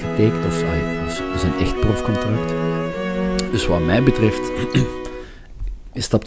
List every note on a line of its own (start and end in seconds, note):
0.00 1.16 E3
0.00 1.16 B3
0.00 1.15 G#4
0.00 1.76 E5
1.15 1.74 A#3
1.15 1.74 C#4
1.15 2.32 F#4
1.75 2.91 B3
1.75 2.33 B3
1.75 2.34 D#5
2.32 2.91 E3
2.32 2.90 G#4
2.32 3.50 C#5
2.93 3.49 F#3
2.93 3.49 A#3
2.93 5.26 F#4
3.49 5.23 B2
3.49 5.24 D#4
3.49 5.25 B4